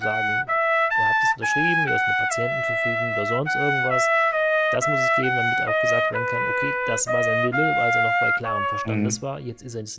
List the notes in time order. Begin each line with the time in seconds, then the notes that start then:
0.00 F#5
0.47 E5
0.90 A5
1.41 G#5
1.86 F#5
2.30 E5
3.45 F#5
3.90 E5
4.32 D#5
4.80 E5
5.22 F#5
5.66 D#5
6.13 B4
7.06 D#5
7.52 F5
8.44 C#5